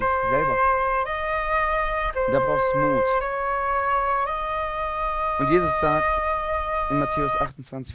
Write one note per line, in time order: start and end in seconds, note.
0.00 1.05 C5
1.05 2.12 D#5
2.14 3.20 C5
3.20 4.26 C#5
4.26 7.47 D#5